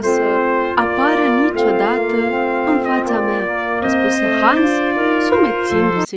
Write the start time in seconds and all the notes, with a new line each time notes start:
0.00 A3 C4 F4 C5
0.76 A#3 D5
1.53 A3 C4 F5
1.92 A#3
2.28 C4
2.84 D#5
3.05 A#3 D5
3.44 A#3
3.81 C4 C5 D#5
4.18 A3
4.55 D4 F4 D5
4.94 D#4 A#4
5.32 F4 C5
5.69 F3 A4
5.92 D#4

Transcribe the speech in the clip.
să apară niciodată în fața mea, răspuse Hans, sumețindu-se